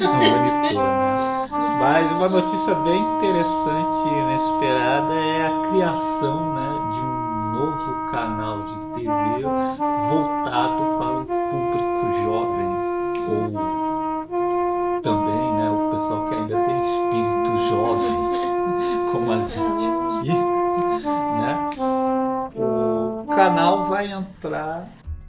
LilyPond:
\new Staff \with { instrumentName = "saxophone" } { \time 4/4 \tempo 4 = 80 d'4 c'4 d'4 dis'4~ | dis'1~ | dis'1 | d'8 c'8 d'4 dis'4 f'4~ |
f'2 dis'4 f'4 | dis'2 f'2~ | f'2 e'4 f'4 | d'4 c'4 a4 d'4 | }